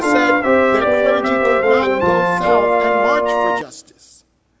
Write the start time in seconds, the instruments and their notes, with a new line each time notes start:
0.00 tuba D4, trombone F4, horn A4, trumpet F5
0.24 horn B4
0.42 tuba C4, trombone G4, horn C5, trumpet E5
0.80 tuba B3, trumpet D5, horn D5
1.22 tuba C4, horn C5, trumpet E5
1.41 tuba A#3
1.62 tuba A3, trombone C4, trumpet F5
1.81 tuba G3, trumpet G5
2.00 tuba F3, trombone F4, trumpet A5
2.40 tuba A#3, horn D5, trumpet F5
3.25 trumpet A#5